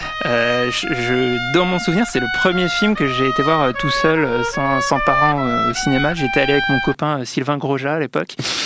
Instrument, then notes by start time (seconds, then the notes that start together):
oboe
0.01 D#5
0.81 F5
2.12 F#5
2.49 F5
2.94 D#5
3.74 C#5
4.14 A#4
4.52 C#5
4.94 D5
5.36 E5
5.74 F#5
6.16 G5